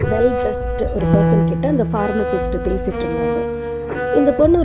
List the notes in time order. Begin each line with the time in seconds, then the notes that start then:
0.02 B3
0.98 E3
1.96 B3
2.92 A#3
3.94 B3